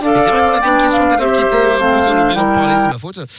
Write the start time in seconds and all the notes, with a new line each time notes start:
0.00 D4 A4 D5 F5
0.30 C4
0.61 B3 D4 G5
0.91 F5
1.18 C4 G4 C5 E5
1.50 A#3
1.78 A3 C4 F5
2.06 D4
2.33 G3 E4 A#4 G5